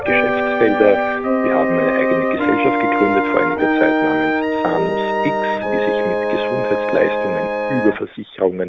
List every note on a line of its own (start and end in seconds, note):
0.00 2.38 G4
0.00 1.18 D5
0.00 1.22 G5
0.07 1.24 B3
1.23 2.37 C4
1.23 2.37 C5
1.23 2.39 D#5
2.37 3.55 D4
2.37 3.56 F4
2.37 5.61 A#4
2.37 3.57 F5
3.56 4.73 D#4
3.56 7.96 D#4
3.56 4.42 G5
4.42 5.59 A#5
4.73 5.61 G3
5.60 7.96 G#3
5.60 7.96 C5
5.60 7.96 G#5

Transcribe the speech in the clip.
Geschäftsfelder. Wir haben eine eigene Gesellschaft gegründet vor einiger Zeit namens Sanus X, die sich mit Gesundheitsleistungen über Versicherungen